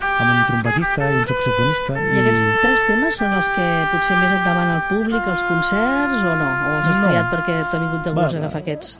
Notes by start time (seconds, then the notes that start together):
0.00 G4
0.64 G#4
0.81 G4
0.99 A4
1.26 B4
1.94 A4
3.17 G4
5.10 F4